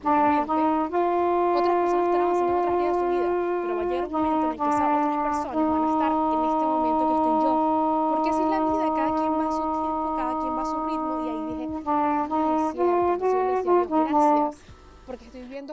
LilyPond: \new Staff \with { instrumentName = "saxophone" } { \time 4/4 \tempo 4 = 132 d'4 dis'4 f'2~ | f'1~ | f'4 dis'4 d'2 | dis'1~ |
dis'1~ | dis'1~ | dis'2 d'4 dis'4 | f'4 fis'4 f'8 dis'8 d'4 | }